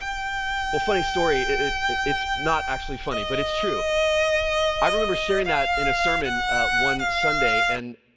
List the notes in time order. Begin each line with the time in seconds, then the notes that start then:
0.00 G5
3.11 D#5
5.45 F5
6.24 F#5
6.98 F5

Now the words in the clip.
Well, funny story, it, it, it's not actually funny, but it's true. I remember sharing that in a sermon uh, one Sunday, and